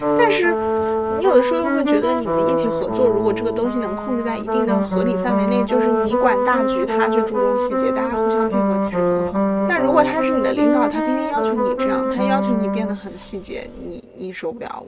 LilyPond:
\new Staff \with { instrumentName = "bassoon" } { \time 4/4 \tempo 4 = 148 d4 a2 b4 | cis'8 d'8 e'8 e4. a,4~ | a,4 gis2 a8 g8 | fis4 g4 a4 b4 |
c'4 a4 b4 c'4 | a4 g4 f4 g4 | c4 c'4 d'4 dis'4 | a8 b8 c'4 g2 | }